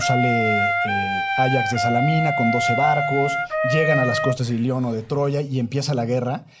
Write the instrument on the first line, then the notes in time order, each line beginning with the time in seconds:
trumpet
0.00 F5
0.87 G5
1.74 F5
3.50 D#5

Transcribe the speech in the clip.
sale eh, Ajax de Salamina con 12 barcos, llegan a las costas de Ilión o de Troya y empieza la guerra.